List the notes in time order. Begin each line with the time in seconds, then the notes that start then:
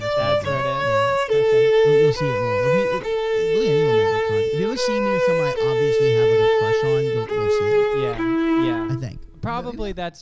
0.00 D5
0.44 C#5
1.29 A4
2.15 B4
3.03 A4
4.75 B4
5.55 A4
7.28 G#4
8.17 E4